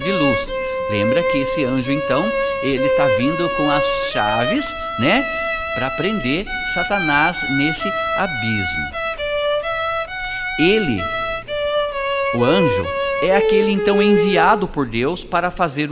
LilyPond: \new Staff \with { instrumentName = "violin" } { \time 4/4 \tempo 4 = 131 cis''4 c''2. | cis''2 c''4 cis''4~ | cis''4 dis''4 e''2~ | e''2 fis''4 g''4 |
fis''4 e''4 fis''4. e''8 | d''4 e''4 fis''2 | e''4 d''4 cis''4 b'4 | cis''4 a'4 gis'2 | }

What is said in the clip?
de luz. Lembra que esse anjo, então, ele está vindo com as chaves, né, para prender Satanás nesse abismo. Ele, o anjo, é aquele então enviado por Deus para fazer